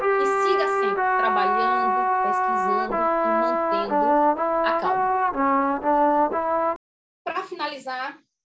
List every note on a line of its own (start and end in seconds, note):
0.00 0.96 G4
0.96 2.89 F#4
2.91 3.88 E4
3.89 4.36 D4
4.36 4.84 E4
4.84 5.32 F#4
5.33 5.81 C#4
5.82 6.30 D4
6.32 6.76 E4